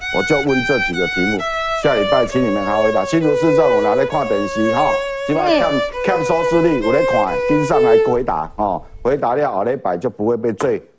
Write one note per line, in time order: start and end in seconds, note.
0.00 0.45 F#5
0.48 0.93 G5
0.93 1.38 F#5
1.38 1.82 E5
1.82 2.28 D5
2.30 3.20 C#5
3.20 4.10 B4
4.10 5.45 C#5
5.45 5.91 D5
5.92 6.80 B4
6.80 7.26 C5
7.27 7.72 B4
7.72 8.17 A4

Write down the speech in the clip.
我就问这几个题目，下礼拜请你们好回答。新竹市政府拿来看电视哈，基本上看看收视率有咧看，跟上来回答哦。回答了后礼拜就不会被追